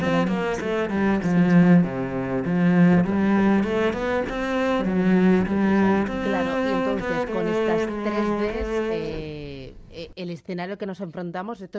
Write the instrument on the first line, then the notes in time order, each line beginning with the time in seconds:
cello
0.00 C4
0.27 A#3
0.60 A3
0.89 G3
1.23 F3
1.83 C3
2.45 F3
3.04 G3
3.63 A3
3.93 B3
4.29 C4
4.84 F#3
5.46 G3
6.07 C4
6.99 B3
7.27 A3
7.88 G#3
8.50 A3